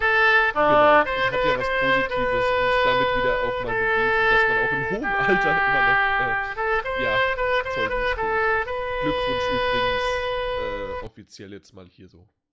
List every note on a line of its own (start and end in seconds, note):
0.00 0.53 A4
0.54 1.05 D4
1.05 1.31 C5
1.31 1.58 B4
1.59 2.09 C5
2.09 3.66 B4
3.66 4.98 A4
5.02 6.56 G4
6.56 6.82 A4
6.84 7.36 C5
7.36 7.63 B4
7.64 7.89 C5
7.89 8.15 B4
8.16 8.66 A4
8.66 11.02 B4